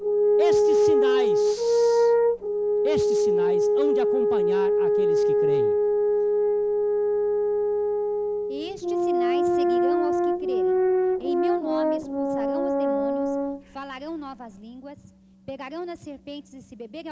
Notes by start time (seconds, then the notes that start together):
0.00 G#4
1.57 A#4
2.41 G#4
8.81 F4
10.39 F#4
11.22 F4
11.60 D#4
12.01 C#4